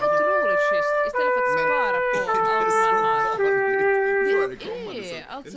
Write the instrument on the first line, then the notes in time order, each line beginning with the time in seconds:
trumpet
0.00 D5
1.13 B4
2.26 A4
3.38 G4